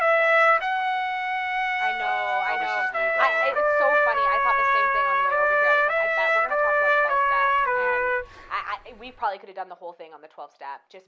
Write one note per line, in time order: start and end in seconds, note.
0.00 0.59 E5
0.60 2.93 F#5
2.93 3.52 E5
3.55 4.13 D5
4.13 5.30 C#5
5.30 5.89 D5
5.89 6.48 E5
6.49 7.08 D5
7.09 7.66 C#5
7.66 8.24 B4